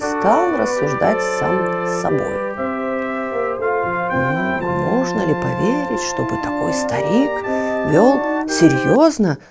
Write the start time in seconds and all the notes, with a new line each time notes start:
0.00 D4 F#4 A4 D5
0.24 C#4
0.50 B3 B4
0.76 G4
1.01 F#3 A4 C5
1.57 F3
2.06 G3 G4 B4
2.56 C4 C5 E5
3.32 A#3
3.58 A3 F4 F5
3.84 F3
4.09 C4 G5
4.35 E4
4.58 F3 A5
4.65 F4
5.90 F4
6.15 E4
6.40 D4 D5
6.65 C4
6.90 A#3 G4 A#5
7.43 C4 D#5 A5
7.92 D4 F#4 D5
8.19 D#4
8.47 G4 A#4 G5
8.72 C5